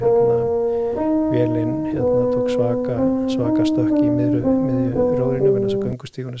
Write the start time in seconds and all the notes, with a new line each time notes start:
0.00 A#3
0.96 D#4
1.99 B3
2.96 C4
3.43 D#4
3.90 D4
4.43 C4
4.94 B3
5.39 G3